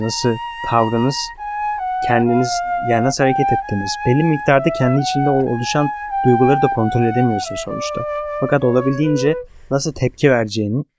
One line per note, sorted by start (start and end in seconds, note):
0.00 1.35 A#5
1.37 1.78 G#5
1.78 2.23 F#5
2.24 3.14 F5
3.19 3.61 G5
3.61 4.51 G#5
4.54 4.97 E5
4.97 5.42 F#5
5.45 6.10 G#5
6.10 6.76 G5
6.76 7.44 F#5
7.44 7.66 E5
7.67 8.58 D5
8.58 9.02 C#5
9.02 9.47 B4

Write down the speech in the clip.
nasıl tavrınız, kendiniz yani nasıl hareket ettiğiniz. Belli miktarda kendi içinde oluşan duyguları da kontrol edemiyorsun sonuçta. Fakat olabildiğince nasıl tepki vereceğini,